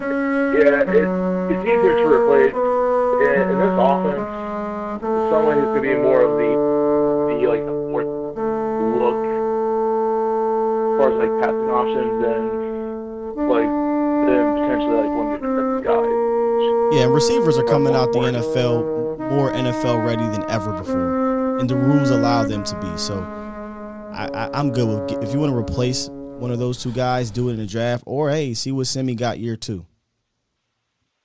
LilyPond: \new Staff \with { instrumentName = "bassoon" } { \time 4/4 \tempo 4 = 72 cis'4 fis4 ais4 b4 | fis4 gis4 a4 d4~ | d2 a2~ | a1 |
d'2~ d'8 c'8 ais4~ | ais2 dis4 dis'4~ | dis'4 c'4 cis'4 gis4~ | gis4 cis2. | }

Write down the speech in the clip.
Yeah, it's it's easier to replace in, in this offense. Someone who's going to be more of the the like the fourth look as far as like passing option than like than potentially like one of your defensive guys. Yeah, and receivers are coming out the NFL more NFL ready than ever before, and the rules allow them to be. So, I, I I'm good with if you want to replace one of those two guys, do it in the draft, or hey, see what Simi got year two.